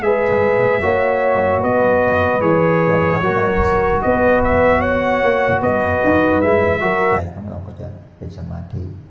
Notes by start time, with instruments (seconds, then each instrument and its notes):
0.00 tuba G#3, trombone G#4, horn B4, trumpet E5
0.81 tuba A#3, trombone F#4, horn C#5
1.61 tuba B3, horn B4, trumpet D#5
2.40 tuba E3, trombone G#4, trumpet C#5
3.20 tuba F#3, trombone F#4, horn A#4
4.01 tuba B3, horn B4, trumpet D#5
4.44 trumpet E5
4.78 horn C#5, trumpet F#5
5.22 tuba A#3
5.61 tuba B3, horn B4, trumpet D#5
6.04 tuba D#4
6.41 tuba G#3, trombone E4, trumpet E5
6.80 tuba F#3, trombone F#4, horn A#4